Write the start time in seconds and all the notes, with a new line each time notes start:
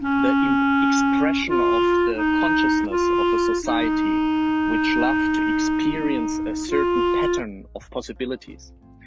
0.00 C#4
1.47 F4
2.14 D#4
2.89 F4
3.63 D#4
6.68 F4